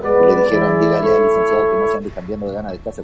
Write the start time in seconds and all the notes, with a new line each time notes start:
0.00 G#3 B3 B4 D5
0.49 E3 E4 G#4
1.01 A3 A4 C#5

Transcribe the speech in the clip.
y le dijeron, dígale al licenciado que no se ande cambiando de gana de casa,